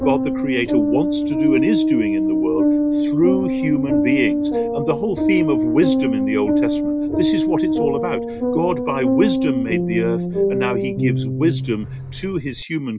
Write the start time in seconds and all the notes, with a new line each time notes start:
0.00 C4
0.67 D4
1.30 D#4
2.56 D4
3.22 C4
3.88 D4
4.51 A#3
5.16 D#4
5.81 C4
6.45 D4
7.12 D#4
7.75 A#3
8.40 B3
9.02 C4
9.68 F3
10.33 G3
10.96 C3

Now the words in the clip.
God the Creator wants to do and is doing in the world through human beings. And the whole theme of wisdom in the Old Testament, this is what it's all about. God, by wisdom, made the earth, and now he gives wisdom to his human